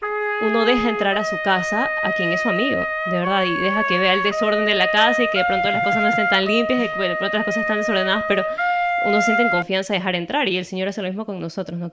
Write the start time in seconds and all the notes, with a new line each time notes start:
0.01 G#4
1.11 D#5
3.22 C#5
4.30 D#5
5.35 F5
6.45 D#5
8.57 F5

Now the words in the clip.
uno deja entrar a su casa a quien es su amigo, de verdad, y deja que vea el desorden de la casa y que de pronto las cosas no estén tan limpias y que de pronto las cosas están desordenadas, pero uno siente en confianza dejar entrar y el Señor hace lo mismo con nosotros, no